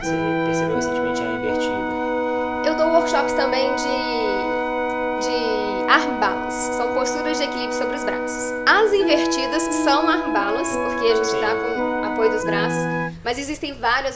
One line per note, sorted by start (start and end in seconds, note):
0.00 0.70 E3
0.00 1.39 E4
0.00 10.37 B4
0.00 0.69 G5
0.69 8.98 B3
0.69 8.97 F#5
1.40 8.99 D#4
8.98 9.66 E4
8.98 11.74 E4
8.98 11.05 G#5
9.66 10.35 D#4
10.35 10.69 C#4
10.35 11.74 C#5
10.71 11.05 B3
11.06 11.74 A3
11.06 12.44 F#5
11.74 12.41 B3
11.74 12.43 D#4
11.74 13.12 B4
12.41 13.10 E3
12.41 13.13 B3
12.41 13.13 G#5